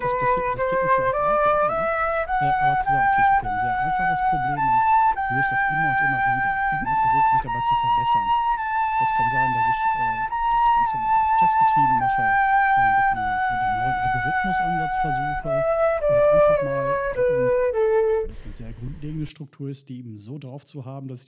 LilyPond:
\new Staff \with { instrumentName = "flute" } { \time 4/4 \tempo 4 = 105 b'4 c''4 d''4 e''4 | fis''4 g''4 fis''2 | a''4 g''2. | a''4 ais''2 a''4~ |
a''2 ais''4 a''4~ | a''4 g''2 fis''4~ | fis''2. e''4 | d''4 cis''4 b'4 a'4 | }